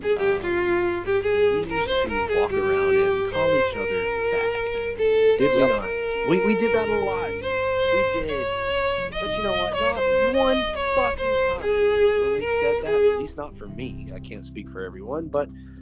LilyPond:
\new Staff \with { instrumentName = "violin" } { \time 4/4 \tempo 4 = 145 gis'8 g'8 f'4. g'8 gis'4 | ais'8 c''8 ais'8 gis'8 g'2 | c''4 ais'2. | a'4 c''4 ais'2~ |
ais'2 c''2 | cis''2 dis''4. cis''8 | c''4 dis''4 cis''4 c''4 | gis'2 ais'4 gis'4 | }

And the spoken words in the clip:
um, we used to walk around and call each other fag. Did we Yep. not? We we did that a lot. We did. But you know what? Not one fucking time when we said that, at least not for me. I can't speak for everyone, but